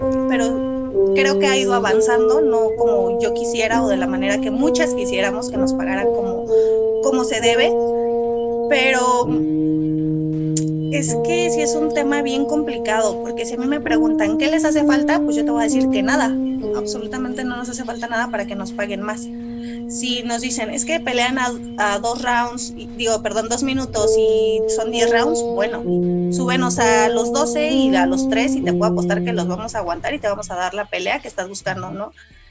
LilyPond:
\new Staff \with { instrumentName = "tuba" } { \time 4/4 \tempo 4 = 65 c'4 g4 a4 ais4 | c'4 b4 c'8 ais8 a4 | ais2 dis2 | ais2. dis'4 |
d'4 c'4 gis4 ais4~ | ais1~ | ais2 a4 ais4 | f4 ais4 c'4 f4 | }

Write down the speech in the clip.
Pero creo que ha ido avanzando, no como yo quisiera o de la manera que muchas quisiéramos que nos pagaran como, como se debe, pero es que sí es un tema bien complicado, porque si a mí me preguntan qué les hace falta, pues yo te voy a decir que nada, absolutamente no nos hace falta nada para que nos paguen más. Si nos dicen, es que pelean a, dos rounds, digo, perdón, dos minutos y son diez rounds, bueno, súbenos a los doce y a los tres y te puedo apostar que los vamos a aguantar y te vamos a dar la pelea que estás buscando, ¿no?